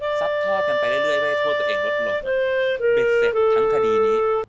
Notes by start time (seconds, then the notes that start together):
0.00 D5
2.22 C5
2.79 A#4
3.33 A4